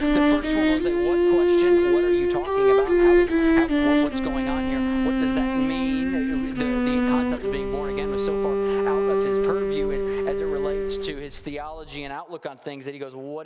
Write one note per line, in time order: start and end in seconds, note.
0.00 0.41 D4
0.43 0.79 D#4
0.79 2.44 F4
2.45 2.86 G4
2.87 3.28 F4
3.29 3.68 E4
3.68 4.09 D4
4.10 6.56 C4
6.56 7.38 B3
7.42 11.12 G3